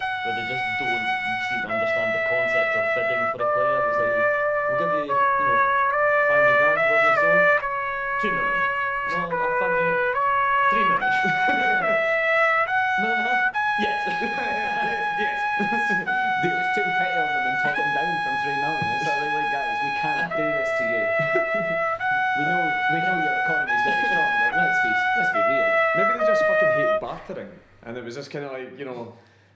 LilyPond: \new Staff \with { instrumentName = "trumpet" } { \time 4/4 \tempo 4 = 71 fis''2 e''2 | d''2 cis''4 d''4 | e''8 d''8 cis''2 b'4 | cis''4 fis''4 e''4 fis''4 |
gis''2. fis''4~ | fis''4 gis''2. | e''2 fis''2 | gis''4 fis''4 e''4 dis''4 | }